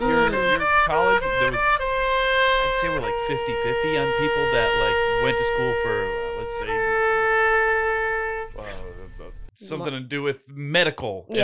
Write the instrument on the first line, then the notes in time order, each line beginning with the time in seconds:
oboe
0.00 A#4
0.32 C5
0.59 D5
0.91 A#4
1.21 C5
1.52 D5
1.79 C5
3.02 A#4
6.67 A4